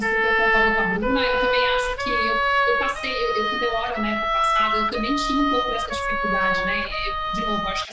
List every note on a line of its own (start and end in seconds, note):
0.00 0.99 A4
1.01 1.97 B4
1.97 2.94 C#5
2.94 3.93 D#5
3.93 4.92 E5
4.93 5.88 D#5
5.88 6.87 C#5
6.90 7.85 D#5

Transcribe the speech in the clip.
super concordo com a Bruna. Eu também acho que eu, eu passei, eu, eu, quando eu olho né, para o passado, eu também tinha um pouco dessa dificuldade, né? E, de novo, acho que